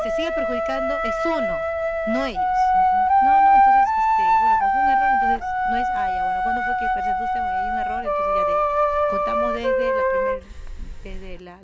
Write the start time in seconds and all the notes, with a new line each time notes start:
0.00 E5
2.32 F#5
3.09 G5
3.85 A5
4.60 G5
5.40 F#5
8.04 D5
9.63 C5